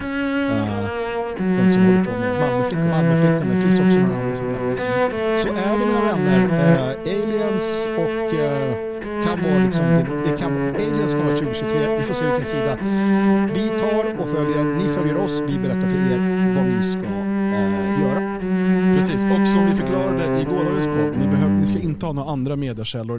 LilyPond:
\new Staff \with { instrumentName = "cello" } { \time 4/4 \tempo 4 = 88 cis'4 ais4 fis4 b4 | e4 fis4 b,4 b8 a8 | gis4 fis8 e8 a2~ | a4~ a16 gis8 fis8 e8 d8 cis8 d16~ |
d8. a4 b8 a8 g4 a16~ | a8. d2 fis4~ fis16~ | fis4 g2 fis4 | g4 c4 d4 g,4 | }